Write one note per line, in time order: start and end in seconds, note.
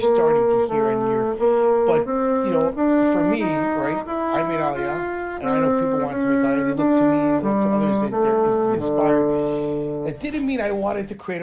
0.00 0.67 A#3
0.67 1.35 A3
1.39 2.05 A#3
2.05 2.72 C4
2.76 3.38 D4
3.38 4.05 D#4
4.05 4.73 E4
4.74 5.41 F4
5.41 6.09 C4
6.09 6.76 C#4
6.76 7.42 D4
7.42 8.09 G3
8.10 8.77 A3
8.77 10.12 D3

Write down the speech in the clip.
starting to hear and you're but you know for me right i made aliyah and i know people want to make aliyah they look to me and they look to others that they're in- yeah. inspired it didn't mean I wanted to create